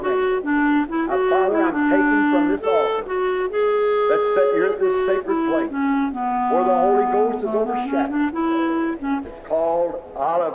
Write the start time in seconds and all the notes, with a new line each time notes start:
0.00 F#4
0.42 D4
0.88 E4
1.07 F#4
1.50 E4
1.71 D4
2.59 A4
3.05 F#4
3.49 G#4
4.78 F#4
5.25 E4
5.68 C#4
6.11 B3
7.43 A3
7.64 B3
7.85 C#4
8.08 D4
8.32 E4
8.98 C#4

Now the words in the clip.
me. Now, Father, I'm taken from this altar that's set here at this sacred place where the Holy Ghost is overshadowed. It's called olive